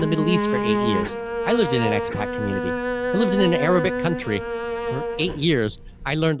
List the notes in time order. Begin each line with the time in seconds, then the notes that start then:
0.00 G#3
1.07 A#3
2.13 B3
4.22 A#3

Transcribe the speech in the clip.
the Middle East for eight years. I lived in an expat community. I lived in an Arabic country for eight years. I learned